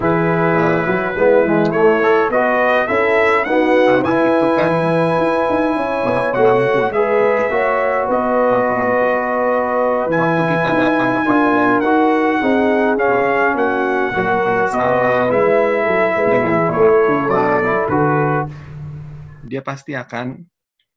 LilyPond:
<<
  \new Staff \with { instrumentName = "trumpet" } { \time 4/4 \tempo 4 = 104 b'2. cis''4 | dis''4 e''4 fis''4 gis''4~ | gis''2. fis''4 | e''2 dis''2~ |
dis''4. gis''2~ gis''8~ | gis''8 fis''2 f''4 fis''8~ | fis''4. dis''4 e''4.~ | e''4 cis''4 d''4 b'4 | }
  \new Staff \with { instrumentName = "horn" } { \time 4/4 gis'4. fis'8 e'2 | b'4 a'4 fis'4 b'4~ | b'2 cis''2 | b'4 cis''4 b'2~ |
b'2.~ b'8 ais'8~ | ais'4. gis'2 fis'8~ | fis'8 ais'4 b'2 a'8 | b'8 gis'8 a'2. | }
  \new Staff \with { instrumentName = "trombone" } { \time 4/4 e'2 b8 gis8 a8 a'8 | fis'4 e'4 b4 e'4~ | e'2. fis'4 | gis'4 fis'2.~ |
fis'4. e'2 f'8~ | f'8 fis'4 dis'4 cis'4.~ | cis'8 fis'2 e'4.~ | e'2 d'8 e'8 fis'4 | }
  \new Staff \with { instrumentName = "tuba" } { \time 4/4 e4. fis8 gis8 e8 a4 | b4 cis'4 dis'4 e'4 | e4 e'8 dis'8 cis'8 b8 a4 | gis4 ais4 b2~ |
b4. e4 dis'4 d'8~ | d'8 dis'4 c'4 cis'4 ais8~ | ais8 fis4 b4 gis4 fis8 | gis8 e8 a4 fis4 d4 | }
>>